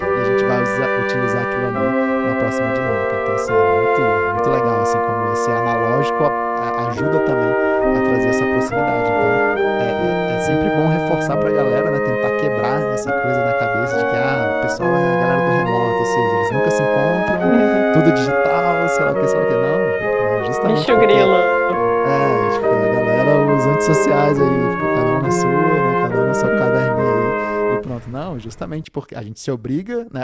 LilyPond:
<<
  \new Staff \with { instrumentName = "trumpet" } { \time 4/4 \tempo 4 = 69 d''2 e''2 | f''4 d''2. | ais'4 dis''4 f''4 g''4~ | g''4 dis''2 f''4 |
fis''4 gis''4 ais''4 gis''4 | fis''4 f''4 dis''2 | f''4 cis''4 dis''4 c''4 | cis''4 c''4 ais'4 c''4 | }
  \new Staff \with { instrumentName = "horn" } { \time 4/4 b'2 c''2~ | c''4 ais'2. | g'2 ais'2~ | ais'4 c''2 cis''4~ |
cis''4 b'4 ais'4 c''8. dis''16~ | dis''4 cis''2 c''8 ais'8 | c''4 ais'2 gis'4~ | gis'8 g'8 gis'4 ais'4. gis'8 | }
  \new Staff \with { instrumentName = "trombone" } { \time 4/4 g'1 | f'1 | dis'2 d'4 dis'4~ | dis'2 gis'2 |
cis'8 dis'8 f'2 dis'4 | gis'2 ais'4 gis'8 fis'8 | f'2 dis'2 | cis'8 dis'8 f'4 dis'2 | }
  \new Staff \with { instrumentName = "tuba" } { \time 4/4 g2 c'4~ c'16 ais8. | a4 ais2. | dis'4 c'4 ais8 gis8 g8 f8 | dis4 gis2 cis'4 |
ais4 f4 fis4 gis4 | c'4 cis'4 fis4 gis4 | a4 ais8 gis8 g4 gis8 g8 | f8 dis8 f4 g4 gis4 | }
>>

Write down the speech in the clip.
e a gente vai usar, utilizar aquilo ali na próxima dinâmica. Então, assim, é muito, muito legal, assim, como esse analógico ajuda também a trazer essa proximidade. Então, é, é, é, sempre bom reforçar para a galera, né? Tentar quebrar essa coisa na cabeça de que ah, o pessoal é a galera do remoto, ou seja, eles nunca se encontram, tudo digital, sei lá o que, sei lá o que. Não, né? justamente. Bicho porque, grilo. É, é, tipo, a galera, os antissociais aí, fica cada um na sua, né? Cada um na sua caverninha aí e pronto. Não, justamente porque a gente se obriga, né?